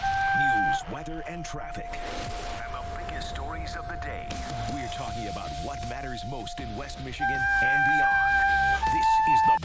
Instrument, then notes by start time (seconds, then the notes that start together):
flute
0.00 G5
0.79 F5
7.19 G5
8.80 A5